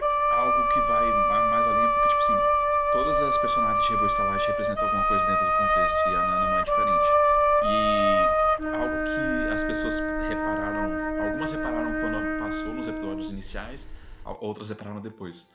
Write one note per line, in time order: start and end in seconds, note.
0.00 4.75 D5
4.75 6.65 D#5
6.66 7.61 D5
7.61 8.56 D#5
8.58 13.34 D#4